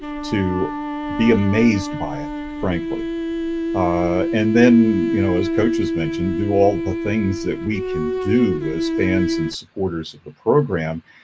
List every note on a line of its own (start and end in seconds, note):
0.00 2.70 D4
2.70 7.70 E4
7.71 8.60 F#4
8.60 9.51 E4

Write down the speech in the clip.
to be amazed by it, frankly. Uh, and then, you know, as coaches mentioned, do all the things that we can do as fans and supporters of the program